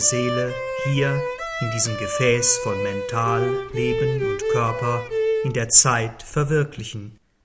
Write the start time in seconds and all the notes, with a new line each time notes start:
0.00 D5
0.48 C5
0.94 B4
1.38 E5
1.86 D5
2.32 B4
3.23 G4
3.73 A4
4.18 G4
4.41 A4
4.65 B4
5.08 A4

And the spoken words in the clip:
Seele hier in diesem Gefäß von Mental, Leben und Körper in der Zeit verwirklichen,